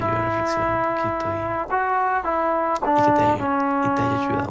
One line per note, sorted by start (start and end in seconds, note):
0.00 1.69 E4
1.71 2.24 F#4
2.24 2.80 E4
2.85 3.38 D4
3.38 4.49 C#4